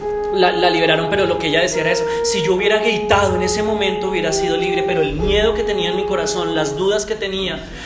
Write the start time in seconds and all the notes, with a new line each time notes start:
0.00 G#4
1.72 A#4
2.57 G#4
4.27 G4
5.17 G#4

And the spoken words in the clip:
la, liberaron, pero lo que ella decía era eso. Si yo hubiera gritado en ese momento hubiera sido libre, pero el miedo que tenía en mi corazón, las dudas que tenía